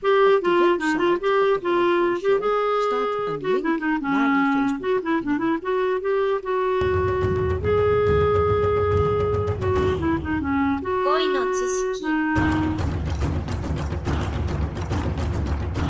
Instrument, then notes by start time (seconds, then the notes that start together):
clarinet
0.02 G4
0.41 F4
0.78 D#4
0.98 F4
1.20 G4
1.61 F4
2.21 G4
2.40 G#4
3.41 F#4
3.61 E4
3.78 D#4
4.00 C#4
4.80 F#4
5.02 E4
5.22 D4
5.38 E4
5.62 F#4
6.00 G4
6.43 F#4
7.60 G#4
9.58 F#4
9.98 E4
10.21 D#4
10.40 C#4
10.81 F#4
11.99 D#4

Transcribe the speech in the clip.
Op de website op de Holland Kooi Show staat een link naar die Facebookpagina. Kooi